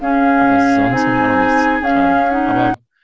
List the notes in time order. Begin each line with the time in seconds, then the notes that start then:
0.00 C#4 G#4 F5
0.89 C4 D#4 G#5
1.81 C#4 F5
2.30 D#4 F#5